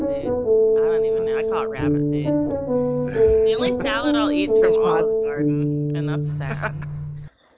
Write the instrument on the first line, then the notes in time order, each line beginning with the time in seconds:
tuba
0.00 C#4
0.25 B3
0.44 A3
1.79 D3
2.24 D4
2.49 C#4
2.67 B3
3.14 A3
3.58 B3
3.81 C#4
4.02 D4
4.47 A3
5.36 D3